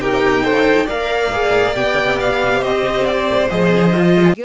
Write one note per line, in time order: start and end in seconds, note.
0.00 0.87 D#4
0.00 0.43 G4
0.00 0.43 A#4
0.00 0.87 G5
0.43 0.86 A4
0.43 0.86 C5
0.86 1.76 A#3
0.86 1.32 A#4
0.86 2.60 D5
0.86 1.75 F5
1.32 1.73 G#4
1.73 2.61 B3
1.73 3.47 G4
1.73 2.18 G5
2.20 2.63 F5
2.60 3.48 C4
2.60 4.34 C5
2.60 3.05 D#5
3.05 3.49 D5
3.49 4.34 F3
3.49 3.93 G#4
3.49 4.34 D#5
3.93 4.34 F4